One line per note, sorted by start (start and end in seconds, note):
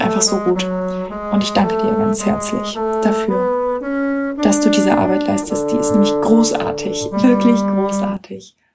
0.00 0.25 A3
0.25 0.52 G#3
0.54 1.09 F#3
1.09 1.61 G#3
1.61 2.15 A3
2.18 2.73 G#3
2.74 3.27 A3
3.27 3.80 B3
3.80 4.34 C#4
4.36 5.45 D4
5.48 7.10 D3
7.10 8.17 G3